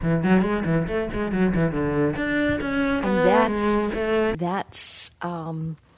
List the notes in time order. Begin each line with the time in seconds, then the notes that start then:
0.02 E3
0.23 F#3
0.42 G#3
0.65 E3
0.87 A3
1.12 G#3
1.32 F#3
1.54 E3
1.71 D3
2.16 D4
2.60 C#4
3.03 B3
3.46 G#3
3.94 A3